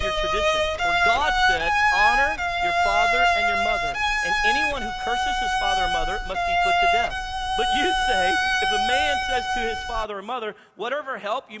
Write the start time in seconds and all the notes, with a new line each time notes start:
0.00 D#5
0.78 F5
1.20 F#5
1.59 G#5
2.37 F5
3.93 G#5
4.76 F#5
6.34 F5
7.09 F#5